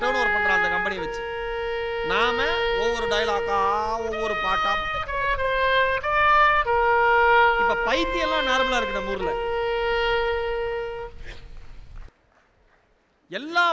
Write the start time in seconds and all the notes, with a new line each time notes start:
0.00 G#4
0.96 A#4
4.11 D#5
5.06 C#5
5.37 C5
6.02 D5
6.65 A#4
7.91 C5
9.19 A#4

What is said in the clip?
டேர்ன் ஓவர் பண்ணுறான் அந்த கம்பெனியை வச்சு. நாம் ஒவ்வொரு டைலாக்கா ஒவ்வொரு பாட்டாக இப்போ பைத்தியம்லாம் நார்மலாக இருக்கு நம்ம ஊரில். எல்லா